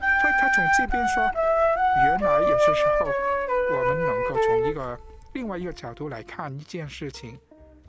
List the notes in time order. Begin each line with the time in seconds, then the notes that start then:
0.00 G5
0.89 F#5
1.34 E5
1.76 F#5
2.20 D5
3.05 C#5
3.48 B4
4.34 A4